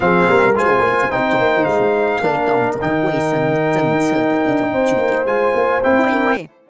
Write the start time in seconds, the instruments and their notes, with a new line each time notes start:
0.00 tuba F3, trombone C4, horn G#4, trumpet F5
0.28 tuba G3, horn A#4
0.55 tuba G#3, trombone F4, horn C5, trumpet G#5
0.79 tuba A#3
1.10 tuba C4, trombone D#4, trumpet G5
1.38 tuba A#3
1.63 tuba G#3, trumpet F5
2.20 tuba A#3, trombone D4, horn A#4
2.80 tuba D#3, trombone D#4, trumpet G5
3.91 tuba D#4
4.45 tuba D4
4.72 tuba C4, horn C5
4.98 tuba A#3
5.25 tuba G#3, trombone F4, trumpet G#5
5.54 tuba A#3
5.83 tuba C4, trombone E4, trumpet G5
6.11 horn A#4